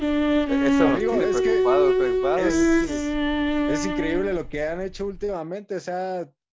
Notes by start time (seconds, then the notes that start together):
0.00 D4
0.47 C#4
0.95 F#4
2.41 E4
2.87 D4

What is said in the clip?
Eso nos tiene preocupados, preocupados. Es, que... es increíble lo que han hecho últimamente, o sea,